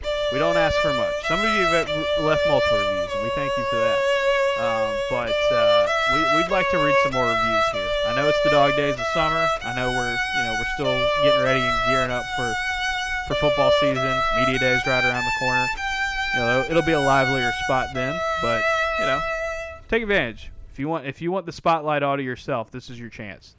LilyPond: \new Staff \with { instrumentName = "violin" } { \time 4/4 \tempo 4 = 97 d''2 e''4 d''4~ | d''4 cis''2.~ | cis''8 d''4 e''4 cis''4 e''8~ | e''8 d''2 e''4 fis''8~ |
fis''4. d''4 e''4 fis''8~ | fis''4. d''4 e''4 fis''8 | g''8 a''4 g''4. fis''4~ | fis''4 e''2. | }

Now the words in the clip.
We don't ask for much. Some of you have left multiple reviews, and we thank you for that. Um, but uh, we we'd like to read some more reviews here. I know it's the dog days of summer. I know we're you know we're still getting ready and gearing up for for football season. Media days right around the corner. You know it'll be a livelier spot then, but you know take advantage. If you want if you want the spotlight all to yourself, this is your chance.